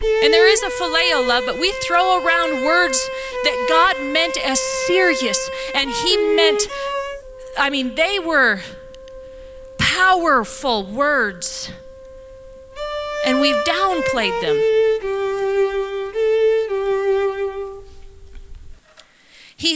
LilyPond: \new Staff \with { instrumentName = "violin" } { \time 4/4 \tempo 4 = 108 a'4 b'2 c''4~ | c''2 b'4 c''4~ | c''2~ c''8 ais'8 gis'4 | cis''4 c''2.~ |
c''1~ | c''2. d''4~ | d''4 c''8 ais'8 a'4 g'4~ | g'4 a'4 g'2 | }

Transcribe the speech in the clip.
and there is a phileo love, but we throw around words that God meant as serious, and He meant I mean, they were powerful words, and we've downplayed them. He